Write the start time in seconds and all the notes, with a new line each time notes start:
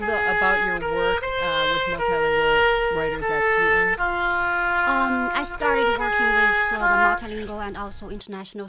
0.00 G#4
0.80 A#4
1.21 C5
1.98 A#4
3.21 A4
3.97 F4
5.60 A#4
5.99 G#4
6.80 F4